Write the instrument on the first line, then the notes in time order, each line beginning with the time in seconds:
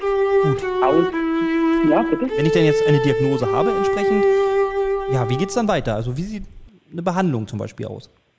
violin
0.00 G4
0.62 F#4
1.12 E4
2.28 A4
3.42 G4